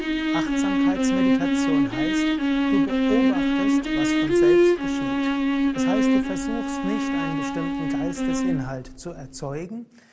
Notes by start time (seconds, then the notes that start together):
0.00 D#4
0.46 C#4
0.95 C4
1.39 C#4
1.92 D#4
2.38 C#4
2.88 C4
3.33 C#4
3.85 D#4
4.29 F4
4.77 C#4
5.74 C4
6.22 C#4
8.15 C4